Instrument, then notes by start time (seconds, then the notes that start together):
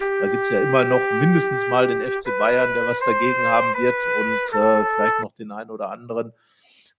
trumpet
0.00 G4
2.25 B4
3.00 C5
3.74 B4
4.52 A4